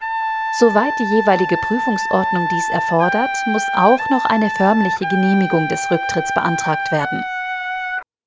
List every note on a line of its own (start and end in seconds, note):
0.00 2.99 A5
2.99 3.98 G5
3.98 4.98 A5
5.01 7.00 G5
7.00 8.00 F#5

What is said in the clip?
Soweit die jeweilige Prüfungsordnung dies erfordert, muss auch noch eine förmliche Genehmigung des Rücktritts beantragt werden.